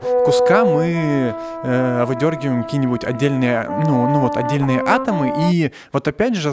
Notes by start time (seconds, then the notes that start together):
0.00 B3
0.91 E4
3.66 D4
4.66 C4
5.07 D4